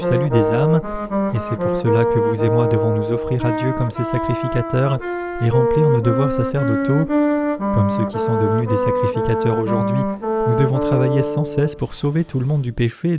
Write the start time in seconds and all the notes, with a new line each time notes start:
0.00 F3
0.29 D#3
0.81 G#3
1.09 G3
1.33 G#3
1.57 F3
1.84 A#3
2.36 D#3
3.38 D#4
3.94 E4
4.99 F4
5.50 A#3
6.01 C4
6.54 C#4
7.07 D4
7.58 G3
8.12 A3
8.65 B3
9.13 A3
9.65 G3
10.21 A3
10.71 D3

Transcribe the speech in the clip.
salut des âmes, et c'est pour cela que vous et moi devons nous offrir à Dieu comme ses sacrificateurs et remplir nos devoirs sacerdotaux. Comme ceux qui sont devenus des sacrificateurs aujourd'hui, nous devons travailler sans cesse pour sauver tout le monde du péché,